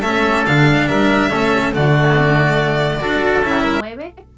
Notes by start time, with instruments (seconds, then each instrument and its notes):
0.00 double bass A3, cello C#4, oboe A4, violin E5
0.45 double bass D3, cello D4, violin F5
0.87 double bass G3, oboe A#4, violin E5
1.29 double bass A3, cello C#4, oboe A4
1.72 double bass D3, cello A3, oboe F#4, violin D5
3.00 double bass D4, cello F#4, oboe A4
3.42 double bass C#4, cello E4, violin E5
3.63 oboe A#4